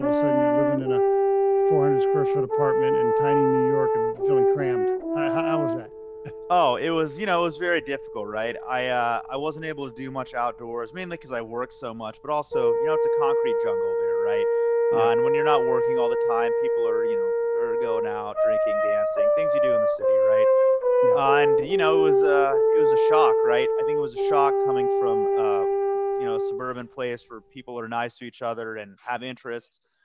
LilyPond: \new Staff \with { instrumentName = "horn" } { \time 4/4 \tempo 4 = 72 d'4 g'2 a'4~ | a'4 g'8 fis'8 e'4 a'4~ | a'1~ | a'2. ais'4~ |
ais'1~ | ais'2 dis''4 d''4 | c''4 b'8 a'8 g'4 a'4~ | a'4 g'2. | }